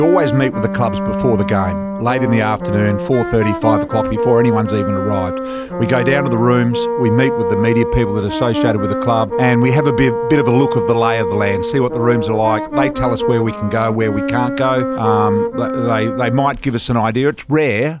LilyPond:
\new Staff \with { instrumentName = "bassoon" } { \time 4/4 \tempo 4 = 116 d'4 g2. | c4 f4 f'8 e'8 d'8 c'8 | ais4 c'2 f4~ | f4 ais2. |
dis'8 d'8 c'4 ais2~ | ais2. dis4 | dis'8 d'8 c'8 ais8 gis4 cis'4~ | cis'8 c'8 ais4 c'2 | }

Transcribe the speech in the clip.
always meet with the clubs before the game, late in the afternoon, 4.30, 5 o'clock, before anyone's even arrived. We go down to the rooms, we meet with the media people that are associated with the club, and we have a bit, bit of a look of the lay of the land, see what the rooms are like. They tell us where we can go, where we can't go. Um, they, they might give us an idea. It's rare.